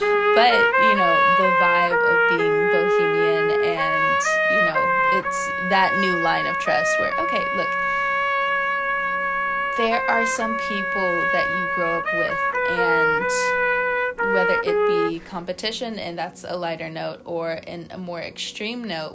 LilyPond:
\new Staff \with { instrumentName = "trumpet" } { \time 4/4 \tempo 4 = 127 gis'4 ais'8 c''8 cis''4 c''4 | ais'4 gis'2. | cis''4 dis''4 c''4 cis''4~ | cis''2 dis''4 cis''4~ |
cis''1~ | cis''4 c''4 cis''2~ | cis''4. dis''8 cis''8 b'8 ais'4 | b'2 ais'4 gis'4 | }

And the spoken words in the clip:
But, you know, the vibe of being bohemian and, you know, it's that new line of trust where, okay, look, there are some people that you grow up with and whether it be competition and that's a lighter note or in a more extreme note